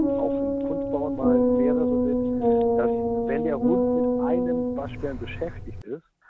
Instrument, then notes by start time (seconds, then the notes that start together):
tuba
0.00 C#4
1.22 B3
2.40 A#3
3.60 B3